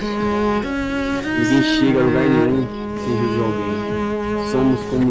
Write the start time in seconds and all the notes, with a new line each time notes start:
0.00 G#3
0.63 C#4
1.23 D#4
1.87 D#3
2.49 G#3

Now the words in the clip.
corpo. Ninguém chega a lugar nenhum sem ajuda de alguém. Somos como